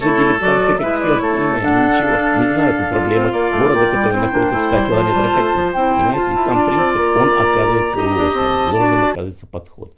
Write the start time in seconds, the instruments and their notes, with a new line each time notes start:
0.00 bassoon A3, clarinet E4, oboe A4, flute C#5
0.39 bassoon F#3, clarinet F#4, flute D5
0.78 bassoon G#3, clarinet E4, oboe B4, flute E5
0.99 flute D5
1.18 bassoon A3, oboe A4, flute C#5
1.60 clarinet D4, bassoon D4, flute F#5
2.01 flute F5
2.90 clarinet F4
3.13 bassoon C4
3.32 bassoon A#3, oboe D5
3.51 bassoon A3
3.73 bassoon A#3, flute G5
3.93 bassoon G3
4.12 bassoon C4, clarinet E4, oboe C5
4.32 bassoon A#3, clarinet D4
4.51 bassoon A3, clarinet E4
4.73 bassoon G3
4.89 bassoon F3, clarinet F4, flute A5
5.14 bassoon G3
5.32 bassoon A3
5.55 bassoon F3
5.73 bassoon C4, clarinet E4, flute G5
6.12 clarinet F4, bassoon F4, flute A5
6.35 bassoon E4
6.51 bassoon D4, oboe D5
6.76 bassoon C4
6.96 bassoon A#3, flute A#5
7.91 bassoon D#4, clarinet G4, oboe D#5
8.17 bassoon D4
8.33 bassoon C4, flute A5
8.73 bassoon D4, clarinet F#4, oboe D5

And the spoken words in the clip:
же дилетанты, как все остальные? Они ничего не знают о проблемах города, который находится в 100 километрах от них. Понимаете? И сам принцип, он оказывается ложным. Ложным оказывается подход.